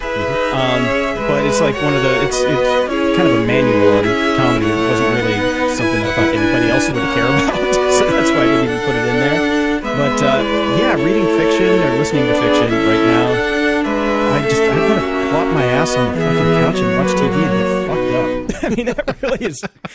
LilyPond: <<
  \new Staff \with { instrumentName = "violin" } { \time 4/4 \tempo 4 = 104 e''2. fis''4 | dis''4 cis''4 b'4 e''4 | fis''2 gis''8 fis''8 gis''4 | fis''4 d''4 e''4 fis''4~ |
fis''4 e''4 d''4 cis''4~ | cis''4 d''4 e''4 fis''4 | e''2. dis''4 | e''4 cis''8 b'8 cis''4 b'4 | }
  \new Staff \with { instrumentName = "violin" } { \time 4/4 b'4 cis''4 b'4 cis''4 | b'4 gis'2. | cis''4 b'2. | cis''4 b'4. a'4.~ |
a'4 b'2 a'4~ | a'4. gis'8 a'2 | b'4 a'8 g'8 fis'2 | gis'4 fis'2. | }
  \new Staff \with { instrumentName = "viola" } { \time 4/4 gis'2. fis'4~ | fis'4 e'4 dis'4 e'4~ | e'4 dis'4 e'2 | cis'4 fis'4 e'4 d'4~ |
d'4 b4 e'2~ | e'4 d'4 e'4 d'4~ | d'4 cis'2 b4~ | b4. ais16 gis16 ais4 dis'4 | }
  \new Staff \with { instrumentName = "cello" } { \time 4/4 e'8 dis'8 cis'4 gis4 ais4 | b4 cis'4 gis4 cis'4 | a4 b4 e'4 d'4 | ais4 b4 cis'4 d'4~ |
d'4 gis2 a4~ | a4 b4 cis'4 d'4 | gis4 a4 ais4 b4 | e4 fis2 b,4 | }
>>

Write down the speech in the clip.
Yeah, yeah. Mm-hmm. Um, but it's like one of the it's it's kind of a manual on comedy. It wasn't really something I thought book. anybody else would care about, so right. that's why I didn't even put it in there. But uh, yeah, reading fiction or listening to fiction right now, I just I want to plop my ass on the fucking couch and watch TV and get fucked up. I mean, that really is